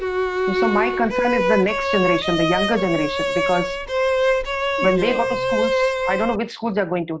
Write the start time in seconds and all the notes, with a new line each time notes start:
0.00 F#4
1.09 B4
1.68 C#5
2.21 D#5
2.75 C#5
3.88 C5
4.45 C#5
4.97 C5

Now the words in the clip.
So my concern is the next generation, the younger generation, because when yeah. they go to schools, I don't know which schools they're going to.